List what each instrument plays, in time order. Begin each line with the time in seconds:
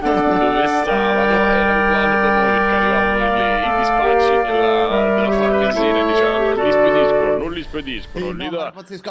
0.00 bassoon D4, clarinet A4, oboe D5, flute F#5
0.85 bassoon G3, clarinet A#4, flute G5
3.18 flute F5
3.60 bassoon A3, clarinet A4
4.01 bassoon A#3, clarinet G4
4.46 bassoon A3, clarinet A4
4.88 bassoon G3, clarinet A#4, flute E5
5.27 clarinet G4, oboe C#5
5.51 oboe B4
5.72 bassoon A3, clarinet E4, oboe C#5
6.14 clarinet A4
6.37 clarinet G4
6.55 bassoon D3, clarinet F#4, oboe A4, flute D5